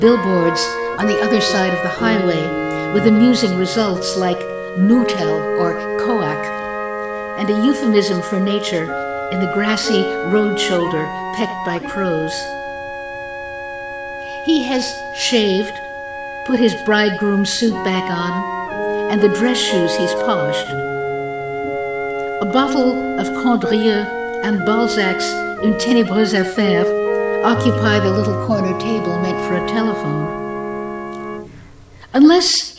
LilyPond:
<<
  \new Staff \with { instrumentName = "trumpet" } { \time 4/4 \tempo 4 = 61 cis''4 dis''4 f''2 | dis''1~ | dis''4 f''4 fis''4 ais''4 | gis''1~ |
gis''2 ais''4 gis''4~ | gis''8 fis''8 f''2. | fis''4 f''4 dis''8 f''16 fis''16 dis''4~ | dis''4 cis''2. | }
  \new Staff \with { instrumentName = "horn" } { \time 4/4 ais'4 c''4 cis''2~ | cis''4 c''2.~ | c''4 cis''2.~ | cis''1~ |
cis''1 | c''4 gis'2. | ais'4 f'4 ais'8 fis'8 gis'4~ | gis'8 fis'8 f'2. | }
  \new Staff \with { instrumentName = "trombone" } { \time 4/4 f'4 fis'4 gis'2 | ais'4 gis'2.~ | gis'2 cis'4 fis'4 | f'1~ |
f'2 fis'8 f'8 dis'8 cis'8 | dis'4 cis'2.~ | cis'2.~ cis'8 ais8 | c'4 gis2. | }
  \new Staff \with { instrumentName = "tuba" } { \time 4/4 ais4 gis8 fis8 f8 dis8 cis4 | fis4 gis2.~ | gis4 cis'4 a8 gis8 fis4 | cis'1~ |
cis'2 fis4 gis4~ | gis4 cis4 cis'4 c'4 | ais4 gis4 fis4 gis4 | gis,4 cis2. | }
>>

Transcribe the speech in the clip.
billboards on the other side of the highway with amusing results like Nutel or Coac, and a euphemism for nature in the grassy road shoulder pecked by crows. He has shaved, put his bridegroom suit back on, and the dress shoes he's polished. A bottle of Condrieu and Balzac's Une ténébreuse affaire occupy the little corner table meant for a telephone. Unless